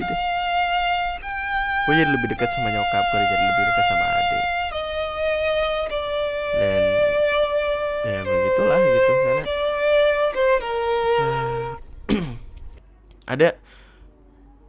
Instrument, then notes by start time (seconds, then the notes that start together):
violin
0.00 F5
1.22 G5
2.37 F5
4.71 D#5
5.89 D5
8.25 C5
9.45 D5
10.34 C5
10.60 A#4